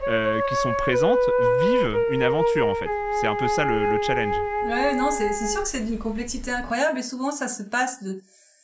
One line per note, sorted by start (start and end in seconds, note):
0.00 0.91 C#5
0.91 1.86 B4
1.92 2.84 A#4
2.84 5.70 G#4